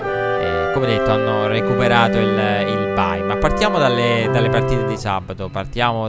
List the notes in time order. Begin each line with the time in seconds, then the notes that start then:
0.00 B3 G4 D5 G5
0.41 F5
0.78 C4 C5 E5
1.19 D5
1.55 G3 B4
3.44 F4
4.19 C3 E4 G4 C5